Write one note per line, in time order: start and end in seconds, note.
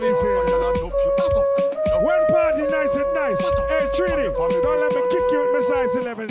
0.00 0.87 B4
0.90 1.75 C#5
1.75 2.60 D#5
2.60 4.34 C#5
4.34 6.08 B4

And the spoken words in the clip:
me saying it. Girl, you have up. One party nice and nice. Hey, Trini, don't let me kick you with my size 11.